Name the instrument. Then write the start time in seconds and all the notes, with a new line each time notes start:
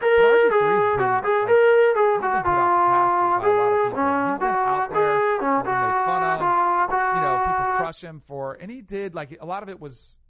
trombone
0.01 A#4
0.50 G#4
0.98 F#4
1.23 G#4
1.47 A#4
1.95 G#4
2.21 F#4
2.44 F4
3.42 G#4
3.94 C#4
4.40 F#4
4.94 G#4
5.40 C#4
5.65 F#4
6.39 F4
6.90 F#4